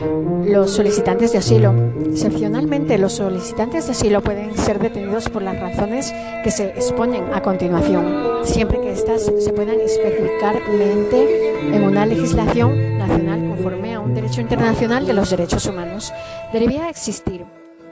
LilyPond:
\new Staff \with { instrumentName = "tuba" } { \time 4/4 \tempo 4 = 124 dis8 f8 g8 gis8 ais4 ais,4 | dis2 ais2~ | ais1~ | ais2 b4 cis'4 |
d'4 ais4 b8 a8 gis4 | a2 gis4 a4 | d4 e4 a,4 e4 | fis4 b,4 cis4 fis4 | }